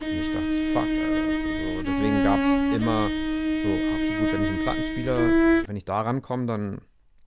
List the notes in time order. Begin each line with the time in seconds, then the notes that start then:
0.01 D#4
1.85 C#4
2.80 D#4
5.16 E4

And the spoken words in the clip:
Und ich dachte, fuck, Alter. So, deswegen gab es immer so, ah, okay, gut, wenn ich einen Plattenspieler, wenn ich da rankomme, dann,